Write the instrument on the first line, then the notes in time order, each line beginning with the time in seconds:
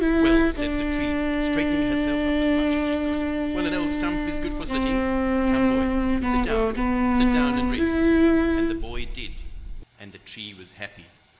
viola
0.00 E4
0.56 D4
4.67 C4
6.22 B3
6.48 A3
6.75 B3
7.78 E4